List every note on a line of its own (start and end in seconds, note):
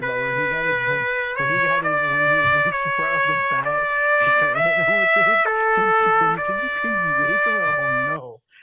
0.01 1.36 B4
1.36 1.81 C#5
1.83 2.71 D5
2.71 3.62 C#5
3.64 4.55 D5
4.55 5.45 E5
5.45 6.36 A4
6.37 8.17 D5